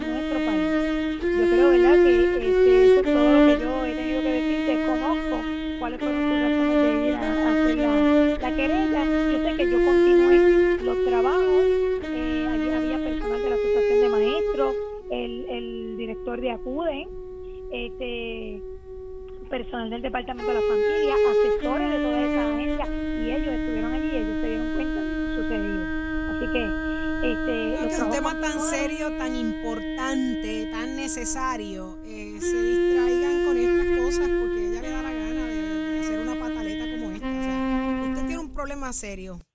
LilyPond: \new Staff \with { instrumentName = "viola" } { \time 4/4 \tempo 4 = 50 dis'4 f'4 fis'8 d'8 dis'4~ | dis'4 d'4 dis'8 d'8 dis'4 | f'4 fis'4 dis'4 gis'4~ | gis'8 fis'2.~ fis'8~ |
fis'4 gis'4 d'4 dis'4~ | dis'1~ | dis'2. f'4~ | f'4 dis'2 c'4 | }